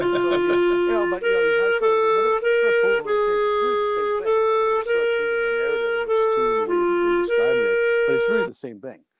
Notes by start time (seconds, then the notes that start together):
0.00 F4
1.21 A#4
1.80 A4
2.41 A#4
3.04 G#4
4.23 A4
4.85 A#4
6.06 A4
6.67 F4
7.27 A#4